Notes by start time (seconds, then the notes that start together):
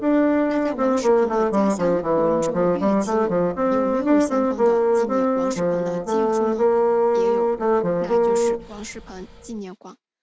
0.00 D4
0.77 C4
1.02 A#3
1.28 A3
1.51 G3
1.78 F3
2.02 E3
2.53 F3
2.79 G3
3.05 A3
3.28 F3
3.55 C4
4.04 D4
4.29 C4
4.57 A#3
5.07 C4
5.55 F3
6.05 A3
6.57 A#3
7.59 A3
7.82 F3
8.07 A#3